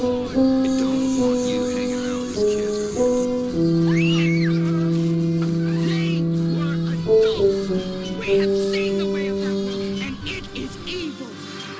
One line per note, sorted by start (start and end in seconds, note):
0.00 0.29 B3
0.34 1.17 C4
1.17 2.34 B3
2.34 2.93 G#3
2.96 3.52 B3
3.52 7.05 E3
7.06 7.36 A3
7.38 7.67 G3
7.67 8.26 F#3
8.26 10.02 G3